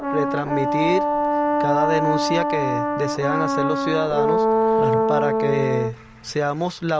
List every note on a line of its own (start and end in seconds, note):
0.00 0.45 C#4
0.47 3.19 D4
3.19 4.10 C#4
4.12 5.93 A3